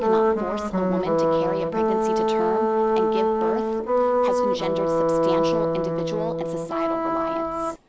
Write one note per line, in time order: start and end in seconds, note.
0.00 0.34 A3
0.34 0.70 G#3
0.72 1.04 F#3
1.04 1.71 E3
1.71 3.83 A3
3.85 4.56 B3
4.58 6.68 E3
6.68 7.74 E4